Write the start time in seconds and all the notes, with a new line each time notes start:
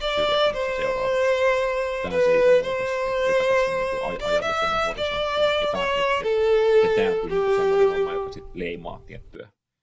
0.00 D5
0.53 C5
2.10 B4
2.62 C5
4.20 D5
4.41 E5
4.97 D5
5.74 C#5
6.23 A4
7.29 G4